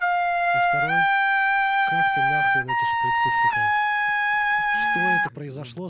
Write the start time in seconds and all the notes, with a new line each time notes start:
0.00 F5
0.87 G5
2.68 A#5
3.51 G#5